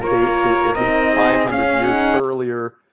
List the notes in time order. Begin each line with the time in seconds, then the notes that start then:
0.00 A#3 F4 A#4 C#5
0.74 C4 D#4 D#5
1.12 G#4
1.46 C#4 F5
1.84 D#4 F#5